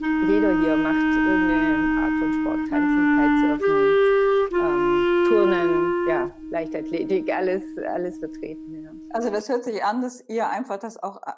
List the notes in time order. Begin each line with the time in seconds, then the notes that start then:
0.00 D#4
2.69 D4
3.59 G4
4.51 F4
6.29 D#4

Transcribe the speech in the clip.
jeder hier macht irgendeine Art von Sport, Tanzen, Kitesurfen, ähm, Turnen, ja, Leichtathletik, alles, alles vertreten. Ja. Also das hört sich an, dass ihr einfach das auch